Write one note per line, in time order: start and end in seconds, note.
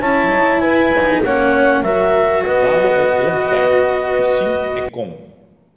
0.00 0.29 C#4
0.00 0.93 E4
0.00 0.61 C#5
0.00 0.59 A5
0.29 0.59 D#4
0.59 1.21 E4
0.59 1.22 B4
0.59 1.21 G#5
0.93 1.24 D#4
1.24 1.82 A#3
1.24 1.83 C#4
1.24 1.85 C#5
1.24 1.82 F#5
1.82 2.43 F#3
1.82 4.89 F#4
1.82 2.46 A#4
1.82 2.44 E5
2.44 4.89 B3
2.44 4.89 B4
2.44 4.89 D#5